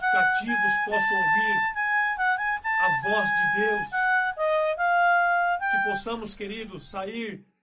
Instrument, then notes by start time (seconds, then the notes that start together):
clarinet
0.00 F#5
0.47 G#5
0.90 A5
1.74 G#5
2.17 F#5
2.37 G#5
2.63 A5
3.01 G#5
3.91 F#5
4.36 D#5
4.77 F5
5.59 G5